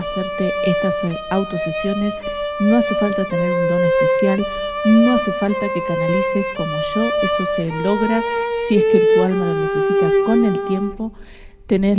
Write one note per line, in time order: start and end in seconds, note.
0.00 1.09 D5
1.10 2.19 D#5
2.22 3.30 D5
3.30 4.38 C5
4.38 5.47 D5
5.48 6.55 C5
6.55 7.64 D5
7.69 8.74 A#4
8.74 9.28 A4
9.29 10.93 G4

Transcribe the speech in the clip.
hacerte estas eh, autosesiones no hace falta tener un don especial, no hace falta que canalices como yo, eso se logra si es que tu alma lo necesita con el tiempo. Tenés